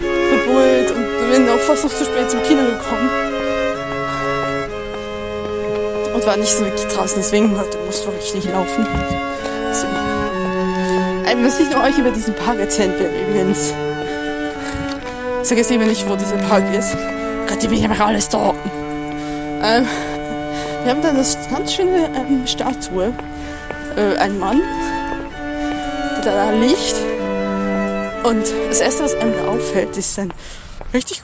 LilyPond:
<<
  \new Staff \with { instrumentName = "violin" } { \time 4/4 \tempo 4 = 64 cis''8 dis''8 e''4 fis''4 e''8 dis''8 | e''4 dis''2.~ | dis''4 f''4 fis''4 a''4 | gis''4 fis''2.~ |
fis''4 e''2 fis''4~ | fis''1~ | fis''2 a''4 fis''4~ | fis''4 e''4. d''4. | }
  \new Staff \with { instrumentName = "violin" } { \time 4/4 gis'4 cis''4 dis''4 cis''8 c''8 | cis''4 c''2.~ | c''4 cis''2.~ | cis''8. b'16 a'2. |
b'2 a'2~ | a'1~ | a'1 | b'2 a'2 | }
  \new Staff \with { instrumentName = "viola" } { \time 4/4 f'8 fis'8 gis'4 a'4 gis'4~ | gis'1~ | gis'2 cis'4 fis'4~ | fis'8 e'8 d'2.~ |
d'2 cis'4 d'4~ | d'1~ | d'2 e'4 d'4~ | d'2 cis'4 fis'4 | }
  \new Staff \with { instrumentName = "cello" } { \time 4/4 cis'2 c'4 cis'4 | cis4 gis2.~ | gis4 cis'4 a8 gis8 fis4 | cis'4 d'4 d4 d'8 cis'8 |
b8 a8 g4 a4 d4~ | d1~ | d4 d'4 cis'4 d'8 cis'8 | b8 a8 g4 a4 d4 | }
>>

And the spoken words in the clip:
verbummelt und bin auch fast noch zu spät zum Kino gekommen. Und war nicht so wirklich draußen. Deswegen heute musste ich richtig laufen. So. Ähm, was ich noch euch über diesen Park erzählen will, übrigens. Ich sage jetzt eben nicht, wo dieser Park ist. Könnt ihr mich einfach alles stalken. Ähm, wir haben da eine ganz schöne ähm, Statue. Äh, ein Mann, der da liegt. Und das Erste, was einem da auffällt, ist sein richtig